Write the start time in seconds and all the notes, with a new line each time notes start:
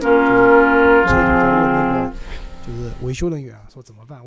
0.00 A#3 C#4 F4 A#4
1.03 F3 C4 G#4